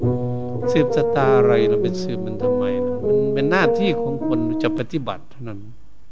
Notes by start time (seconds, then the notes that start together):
0.01 B2
0.62 B3
0.89 A#3
1.20 G#3
1.79 F#3
2.40 B3
3.02 G#3
3.61 A#3
4.21 D#4